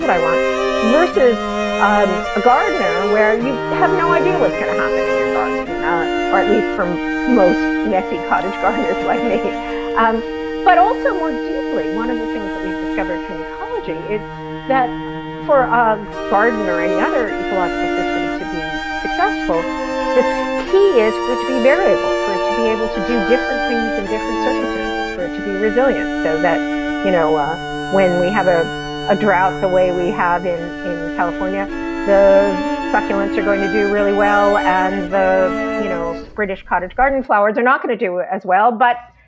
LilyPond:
<<
  \new Staff \with { instrumentName = "violin" } { \time 4/4 \tempo 4 = 53 dis''4 f''2 dis''4~ | dis''4 f''4 g''4 f''4~ | f''4 g''2.~ | g''2~ g''16 dis''4 f''8.~ |
f''16 g''4 a''4 ais''4 a''8.~ | a''16 g''4 a''8 g''8 fis''4.~ fis''16~ | fis''1 | a''4. g''8 fis''4 e''4 | }
  \new Staff \with { instrumentName = "violin" } { \time 4/4 c''8 d''8 dis''4 d''4 ais'4 | c''4 ais'2.~ | ais'1~ | ais'1~ |
ais'4~ ais'16 c''4 d''4.~ d''16~ | d''4~ d''16 cis''4 a'4.~ a'16~ | a'1~ | a'1 | }
  \new Staff \with { instrumentName = "viola" } { \time 4/4 g'4 c''4 ais'8 gis'8 g'4 | gis'4 f'4 dis'4 d'4~ | d'4 dis'2.~ | dis'2~ dis'16 g'4 f'8.~ |
f'16 dis'2 f'4.~ f'16~ | f'16 e'8 d'8 e'4 d'4.~ d'16~ | d'1 | e'8 d'8 e'4 d'4 cis'4 | }
  \new Staff \with { instrumentName = "cello" } { \time 4/4 c'4 gis4 ais4 dis4 | c'4 d'4 dis'4 ais4~ | ais4 dis'2.~ | dis'16 dis2 dis'4 d'8.~ |
d'16 dis'4 c'4 ais4.~ ais16~ | ais4~ ais16 a4 d'4.~ d'16~ | d'16 d2~ d8. d'4 | cis'2 d'4 a4 | }
>>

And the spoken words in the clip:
that I want versus um, a gardener where you have no idea what's going to happen in your garden, uh, or at least from most messy cottage gardeners like me. Um, but also more deeply, one of the things that we've discovered from ecology is that for a garden or any other ecological system to be successful, the key is for it to be variable, for it to be able to do different things in different circumstances, for it to be resilient, so that you know uh, when we have a, a drought the way we have in in California, the succulents are going to do really well, and the you know British cottage garden flowers are not going to do as well, but